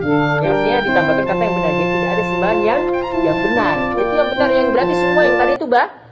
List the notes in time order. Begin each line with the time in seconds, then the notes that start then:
0.00 D3 D4 A4 F5
0.43 G3 A#4 G5
0.83 C4 E4 C5
1.23 F3 F4 A5
2.50 F4
2.93 G5
3.02 A#5
3.12 E4 A5
3.54 D4 D5
3.74 C4
3.94 A#3 G5
4.34 C4 E4 C5
4.76 F3 F4 A5
5.20 A#3 D5